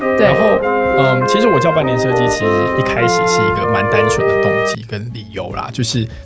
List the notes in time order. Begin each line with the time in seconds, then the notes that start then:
0.00 C4 G4 C5 D#5
0.33 A#3
0.59 G#3 C4 F5
0.91 G3
1.19 G#3 F4 C5
1.49 A#3
1.78 C4 D#4 G4 D#5
2.08 A#3 D4
2.38 A3 C4 F4
2.69 G3 G4
2.97 F3 F4 A4 F5
3.57 A#3 A#4 D5
3.90 A3
4.17 G3 G4 D#5